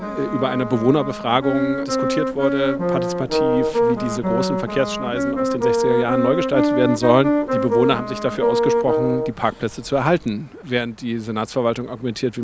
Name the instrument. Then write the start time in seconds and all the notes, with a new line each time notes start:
bassoon
0.00 G#3
1.39 C#4
1.86 C4
2.37 C#4
2.78 F3
3.29 D#3
3.72 A#3
3.95 G#3
4.22 F#3
4.65 G#3
5.12 C#4
5.34 C4
5.59 A#3
6.06 C4
6.52 D4
7.01 D#4
7.22 D4
7.47 C4
7.69 A#3
7.92 G#3
8.39 A#3
8.85 D#3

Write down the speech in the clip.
äh, über eine Bewohnerbefragung diskutiert wurde, partizipativ, wie diese großen Verkehrsschneisen aus den 60er Jahren neu gestaltet werden sollen. Die Bewohner haben sich dafür ausgesprochen, die Parkplätze zu erhalten, während die Senatsverwaltung argumentiert, wir